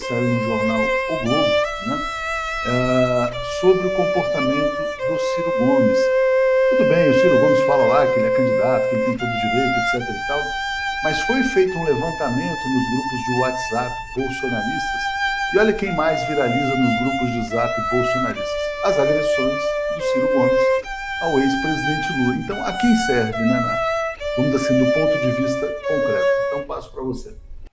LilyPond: \new Staff \with { instrumentName = "violin" } { \time 4/4 \tempo 4 = 72 c''4. d''8 e''2 | d''2 c''2~ | c''2. f''4 | g''2 a''2~ |
a''4 g''2 f''4~ | f''4 e''4 d''2 | c''4 g''2 fis''4 | e''4 d''2 cis''4 | }